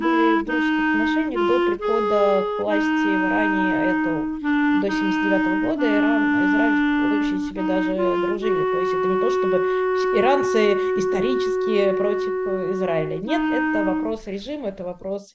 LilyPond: \new Staff \with { instrumentName = "clarinet" } { \time 4/4 \tempo 4 = 136 e'4 dis'2 f'4 | gis'2 dis'2~ | dis'2 d'4 dis'4~ | dis'4 d'2.~ |
d'4 dis'4 f'4 fis'4~ | fis'1~ | fis'1~ | fis'2 dis'2 | }